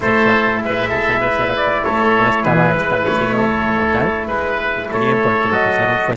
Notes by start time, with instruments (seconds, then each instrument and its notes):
0.00 double bass A3, trombone E4, oboe A4, trumpet C5
0.61 double bass G#3, oboe B4, trumpet E5
0.89 oboe A4
1.20 oboe B4
1.56 trumpet D5
1.84 double bass A3, oboe A4, trumpet C#5
2.43 double bass E3, oboe G#4, trumpet B4
2.75 double bass G#3, oboe B4
3.05 double bass A3, trumpet C#5
3.36 oboe A4
4.27 double bass G#3, oboe B4, trumpet B4
4.90 double bass A3, oboe A4, trumpet C#5
5.49 double bass F#3, trombone F#4, trumpet D#5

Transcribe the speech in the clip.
sexual, como que en esos años era como no estaba establecido como tal. El crimen por el que lo acusaron fue